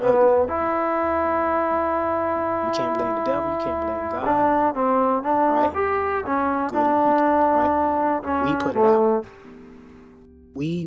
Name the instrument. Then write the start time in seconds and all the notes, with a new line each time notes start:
trombone
0.00 B3
0.47 E4
4.25 D4
4.74 C4
5.22 D4
5.74 G4
6.25 C#4
6.72 D4
8.23 C#4
8.73 A3